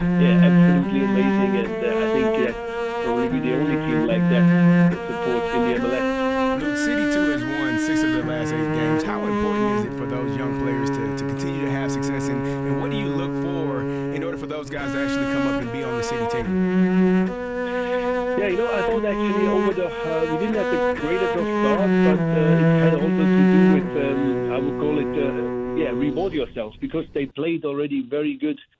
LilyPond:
\new Staff \with { instrumentName = "cello" } { \time 4/4 \tempo 4 = 73 f4 g4 a4 ais4 | dis4 f4 ais4 c'4 | d'4 dis'4 dis4 gis4 | cis1~ |
cis2 cis'4 ais4 | fis4 b4. ais8 gis4 | ais4 b8 ais8 gis8 fis8 e4 | fis4 b,2. | }